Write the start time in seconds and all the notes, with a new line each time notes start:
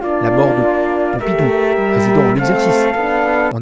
0.00 A#3 D4 F4 D5
1.19 A3 G4 A#4 E5
1.77 G3
2.36 A3 C4 A4 F5
2.94 B3 D4